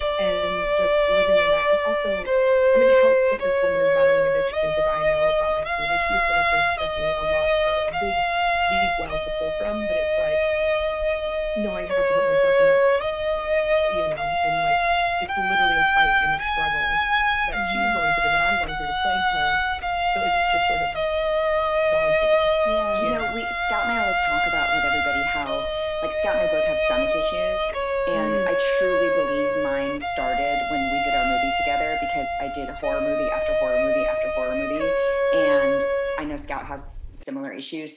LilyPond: \new Staff \with { instrumentName = "violin" } { \time 4/4 \tempo 4 = 53 d''2 c''4 cis''4 | dis''4 f''4 dis''4 f''4 | dis''2~ dis''8 cis''4 dis''8~ | dis''8 f''4 g''4 gis''4 f''8~ |
f''8 fis''4 f''4 dis''4.~ | dis''8 f''2 dis''4.~ | dis''8 cis''2 f''4.~ | f''4 dis''4.~ dis''16 cis''4~ cis''16 | }